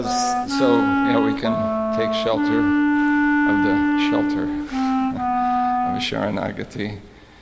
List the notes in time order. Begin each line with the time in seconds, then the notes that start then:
0.00 B3
0.46 C#4
1.40 A3
2.33 D4
4.67 C4
5.14 B3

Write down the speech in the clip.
as so, you know, we can take shelter of the shelter of a Sharanagati